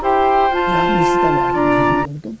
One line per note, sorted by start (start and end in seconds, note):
0.00 0.50 E4
0.00 0.51 G4
0.00 1.53 C5
0.00 0.53 G5
0.50 1.52 F4
0.50 2.05 F4
0.50 1.55 A5
1.53 2.05 D4
1.53 2.04 D5
1.53 2.05 A#5